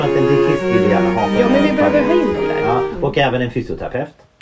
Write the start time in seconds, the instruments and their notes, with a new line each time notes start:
0.00 cello C#3, viola F4, violin G#4 C#5
0.58 cello F#3, viola F#4, violin A#4
0.90 viola F4
1.17 cello G3, viola D#4, violin D#5
1.77 cello G#3, violin B4
2.07 violin G#4
2.33 cello D#3, violin A#4
2.64 violin G4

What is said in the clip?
att en dietist vill vi gärna ha på Ja men vi behöver ha in dem där. Ja, och även en fysioterapeut.